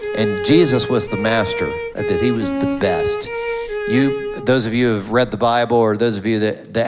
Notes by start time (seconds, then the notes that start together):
0.00 G#4
1.06 A#4
1.97 G#4
2.40 C#4
2.81 G#4
3.25 A#4
3.67 G#4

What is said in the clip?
And Jesus was the master of this, He was the best. You, those of you who have read the Bible or those of you that, that